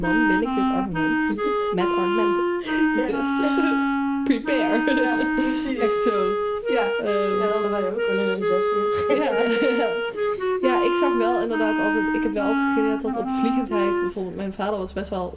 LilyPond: \new Staff \with { instrumentName = "clarinet" } { \time 4/4 \tempo 4 = 136 dis'4 c'4 dis'4 gis'4 | f'2 dis'4 cis'4~ | cis'2 dis'2~ | dis'4 gis'2 ais'4 |
gis'2 ais'4 gis'4~ | gis'4 ais'2 gis'8 fis'8 | f'2 dis'2 | cis'4. c'16 ais16 c'4 f'4 | }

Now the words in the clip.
dan win ik dit argument met argumenten. Ja. Dus prepare. Ja, precies. Echt zo. Ja. Ehm, ja, dat hadden wij ook, alleen iets heftiger. ja. Ja, ik zag wel inderdaad altijd... Ik heb wel altijd geleerd dat op vliegendheid... Bijvoorbeeld mijn vader was best wel